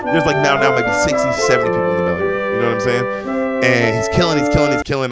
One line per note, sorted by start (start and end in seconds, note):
0.00 0.29 B3
0.00 0.54 D4
0.00 0.29 D5
0.00 0.55 G5
0.30 0.57 G3
0.30 0.83 E5
0.55 0.85 A3
0.55 0.84 C4
0.55 1.08 F5
0.83 1.08 B3
0.83 1.11 D4
0.83 1.36 D5
1.08 1.34 C4
1.08 1.39 E4
1.08 1.65 E5
1.36 1.63 A3
1.36 1.49 F4
1.36 2.17 C5
1.49 1.61 G4
1.61 2.16 F3
1.61 2.15 A4
1.61 3.25 D5
2.16 3.23 G3
2.16 3.79 G4
2.16 3.25 B4
3.24 3.78 C4
3.24 3.80 C5
3.24 4.32 E5
3.79 4.32 C#4
3.79 4.82 A4
3.79 4.29 E5
4.29 4.82 D4
4.29 4.82 D5
4.29 4.82 F5